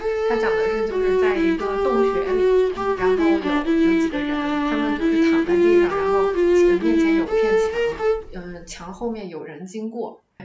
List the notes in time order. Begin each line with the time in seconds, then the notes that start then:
0.00 A4
0.90 F#4
1.35 E4
1.59 G4
2.26 F#4
2.76 G4
2.97 F#4
3.18 E4
3.43 D4
3.65 E4
4.12 D4
5.00 E4
5.47 F4
5.90 G4
6.34 F4
6.81 E4
7.27 A4
7.73 A#4
7.99 A4